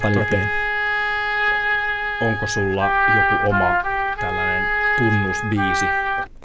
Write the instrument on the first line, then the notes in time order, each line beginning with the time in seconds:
oboe
0.00 G#4
2.79 G4
3.50 F4
3.83 G4
4.16 G#4
5.56 G4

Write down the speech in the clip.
välillä Toki. teen. Onko sulla joku oma tällainen tunnusbiisi,